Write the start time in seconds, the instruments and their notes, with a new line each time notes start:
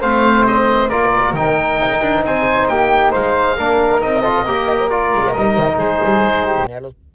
0.00 double bass A3, trombone C4, flute C5, oboe F5
0.46 oboe D#5
0.89 double bass A#3, trombone F4, flute A#4, oboe D5
1.32 double bass D#3, trombone D#4, oboe G5
1.77 double bass D#4
2.01 double bass D4
2.23 double bass C4, flute C5, oboe G#5
2.67 double bass A#3, flute G4, oboe G5
3.11 double bass G#3, flute C5, oboe F5
3.56 double bass A#3, trombone D4, flute A#4
4.00 double bass C4, trombone D#4, oboe D#5
4.21 trombone F4, flute A4
4.45 double bass A#3, trombone G4, flute A#4
4.89 trombone F4, oboe D5
5.12 double bass G#3
5.32 double bass G3, trombone D#4, oboe D#5
5.56 double bass D#3
5.78 double bass G#3, flute G#4, oboe C5
6.03 double bass G3
6.24 double bass G#3
6.45 flute G4